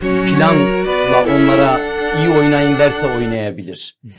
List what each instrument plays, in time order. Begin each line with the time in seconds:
0.01 cello F#3, viola C#4, violin F#4 C#5
0.43 viola F#4, violin A#4
0.84 cello B3, violin B4 D5
1.24 cello C#4, viola E4, violin A4 E5
1.69 cello D4, viola D4, violin F#5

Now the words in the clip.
planla onlara iyi oynayın derse oynayabilir.